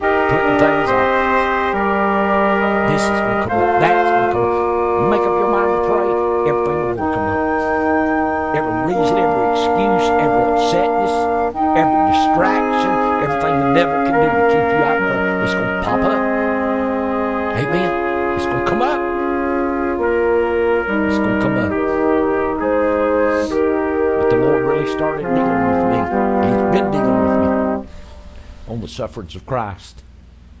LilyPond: <<
  \new Staff \with { instrumentName = "flute" } { \time 4/4 \tempo 4 = 69 dis''2 d''4 dis''4 | f''4 d''2. | g''2~ g''16 f''4.~ f''16~ | f''4~ f''16 g''4 gis''4 f''8.~ |
f''4~ f''16 dis''2~ dis''8.~ | dis''16 cis''2.~ cis''8.~ | cis''2 c''4 ais'4~ | ais'4 gis'4 g'2 | }
  \new Staff \with { instrumentName = "trumpet" } { \time 4/4 ais'4 c''4 ais'2 | c''4 ais'2.~ | ais'1~ | ais'2~ ais'16 gis'4.~ gis'16~ |
gis'16 ais'2 gis'4.~ gis'16~ | gis'2. ais'4~ | ais'4 g'4 gis'4 g'4~ | g'4 f'2 dis'4 | }
  \new Staff \with { instrumentName = "saxophone" } { \time 4/4 g'1 | f'1 | dis'2~ dis'16 d'4.~ d'16~ | d'4~ d'16 dis'2 cis'8.~ |
cis'2~ cis'16 c'4.~ c'16~ | c'16 f'2.~ f'8. | dis'1~ | dis'4 c'4 b4 c'4 | }
  \new Staff \with { instrumentName = "bassoon" } { \time 4/4 dis'8 d'8 c'4 g2 | a4 ais2. | dis2~ dis16 ais4.~ ais16~ | ais4~ ais16 dis'4 c'4 cis'8.~ |
cis'16 ais4 fis4 gis4.~ gis16~ | gis16 cis4.~ cis16 cis'4 ais4 | g4 dis4 gis4 dis4~ | dis4 f4 g2 | }
>>